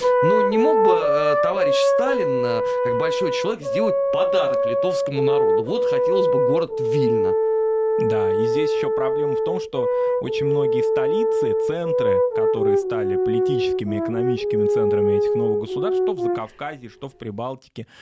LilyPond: \new Staff \with { instrumentName = "horn" } { \time 4/4 \tempo 4 = 117 b'4 a'4 d''4 cis''4 | b'2. cis''4~ | cis''2 a'4 b'4~ | b'4 a'2.~ |
a'2. b'4 | a'2. b'4 | a'8 g'8 fis'2 e'8 fis'8 | gis'2~ gis'8 fis'4 f'8 | }